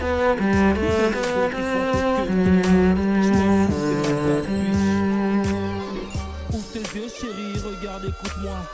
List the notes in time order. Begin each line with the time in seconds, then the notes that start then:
0.00 B3
0.39 G3
0.75 A3
1.13 B3
1.52 C4
2.27 F#3
2.96 G3
3.69 D3
4.46 G3